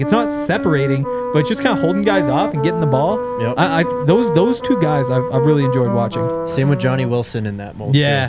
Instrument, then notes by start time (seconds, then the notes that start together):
bassoon
0.00 D4
0.49 C#4
1.02 B3
1.52 C#4
2.03 D4
2.53 A3
3.06 B3
3.55 C#4
3.80 B3
4.06 A#3
4.59 B3
5.31 A#3
5.59 B3
5.83 G3
6.10 E3
6.61 F#3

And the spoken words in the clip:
it's not separating, but it's just kind of holding guys off and getting the ball. Yep. I, I those those two guys I've, I've really enjoyed watching. Same with Johnny Wilson in that mold. Yeah,